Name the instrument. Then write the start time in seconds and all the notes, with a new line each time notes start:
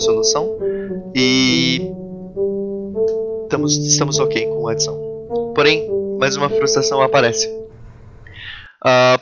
tuba
0.00 A3
0.59 G3
0.88 F#3
1.16 G3
1.48 E3
1.76 F#3
2.34 G3
2.94 A3
3.54 D3
4.12 A3
5.29 A#3
5.58 A3
5.87 G3
6.48 A3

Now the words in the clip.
solução. E estamos, estamos ok com a adição. Porém, mais uma frustração aparece. Uh,